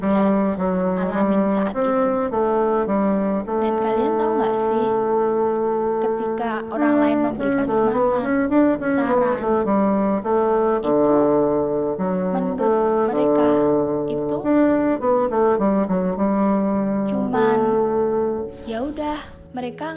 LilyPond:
\new Staff \with { instrumentName = "bassoon" } { \time 4/4 \tempo 4 = 104 g4 fis4 g4 c'4 | a4 g4 a2~ | a2.~ a8. d'16~ | d'8. cis'8 a8 b8 cis'8 d'8 cis'8 b16~ |
b16 a8 g4 a4 d4~ d16~ | d8. fis4 a4 d4~ d16~ | d4 d'4 b8 a8 g8 fis8 | g2 a2 | }